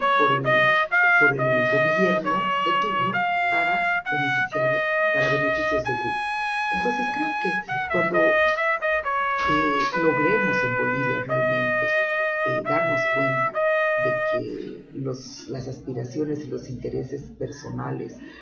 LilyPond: \new Staff \with { instrumentName = "trumpet" } { \time 4/4 \tempo 4 = 133 cis''4 dis''4 f''4 dis''4~ | dis''4 cis''2 f''4~ | f''4 fis''4 dis''2~ | dis''4 gis''2.~ |
gis''4 fis''8 e''8 dis''4 e''8 dis''8 | cis''2 b'2~ | b'4 dis''2. | e''2 dis''2 | }